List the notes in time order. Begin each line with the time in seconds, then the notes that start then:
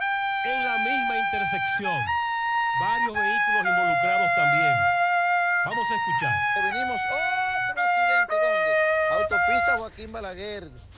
0.00 G5
1.82 G#5
2.06 A#5
3.13 G#5
3.64 F5
5.70 A#5
6.21 G#5
6.71 F#5
7.76 F5
8.29 D#5
9.30 F5